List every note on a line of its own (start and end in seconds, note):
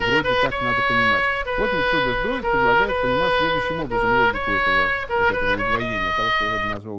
0.00 0.22 A#4
0.24 0.48 B4
0.50 1.45 C#5
1.45 2.42 B4
2.43 2.87 A#4
2.87 3.84 B4
3.90 4.33 A#4
4.33 5.06 C#5
5.09 5.32 A#4
5.32 5.57 B4
5.58 5.78 C#5
5.78 6.75 D#5